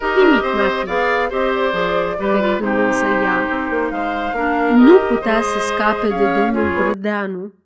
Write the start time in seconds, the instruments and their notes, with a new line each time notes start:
0.00 bassoon D#4, clarinet G4, oboe A#4, flute D#5
0.18 bassoon D4
0.42 bassoon C4, oboe C5
0.85 bassoon B3, clarinet G#4, oboe D5, flute F5
1.29 bassoon C4, clarinet G4, oboe C5, flute D#5
1.54 flute D5
1.72 bassoon F3, clarinet G#4
2.18 bassoon G3, clarinet G4, oboe B4
2.40 clarinet F4
2.60 bassoon C3, clarinet D#4, oboe G4, flute C5
3.49 bassoon C4
3.69 bassoon A#3
3.90 bassoon G#3, oboe C5, flute F5
4.32 bassoon A#3, clarinet D4, oboe A#4
4.77 bassoon D#3, clarinet G4, flute D#5
5.21 bassoon G#3, clarinet G#4, oboe C5
6.09 bassoon C#4, oboe C#5, flute F5
6.52 clarinet F4, oboe G#4, flute C#5
6.73 bassoon B3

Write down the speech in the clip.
nimic n-ar fi. Pe când însă ea nu putea să scape de domnul Brădeanu,